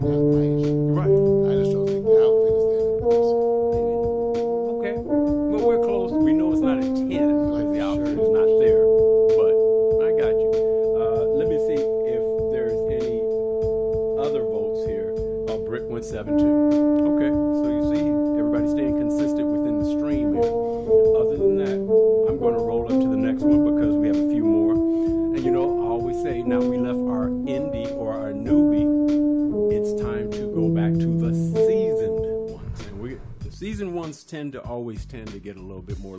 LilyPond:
\new Staff \with { instrumentName = "tuba" } { \time 4/4 \tempo 4 = 59 d4 g4 a4 ais4~ | ais4 d'8 ais8 dis'8 c'8 d'4 | a1~ | a1 |
d'1 | ais8 a8 g8 a8 ais8 c'8 d'4 | e'4 f'4 b4 cis'4 | d'4 gis4 e4 a4 | }